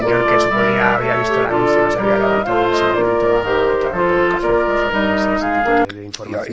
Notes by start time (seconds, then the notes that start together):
0.00 A#3 F4 D5
0.25 A3
0.49 G3 A#4 E5
0.99 A3 A4 C#5
1.27 G4
1.48 D3 F4 A4 D5
1.97 G3 G4 A#4
2.20 D#5
2.43 A3 F4 C5 F5
2.70 D#5
2.94 A#3 D5
3.04 A#4
3.42 D#3 G4 C5
3.92 F3 F4 A4
4.41 A#3 A#4 D5
4.67 G#3
4.89 G3 D#4 D#5
5.40 G#3 G#4 F5
5.64 A#3 D4